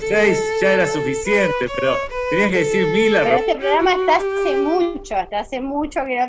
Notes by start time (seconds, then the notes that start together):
0.00 A4
1.24 B4
1.67 C#5
2.10 B4
2.53 A4
3.61 G4
3.79 F#4
4.17 G4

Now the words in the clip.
6 ya era suficiente, pero tenías que decir mil Pero este programa está hace mucho, hasta hace mucho creo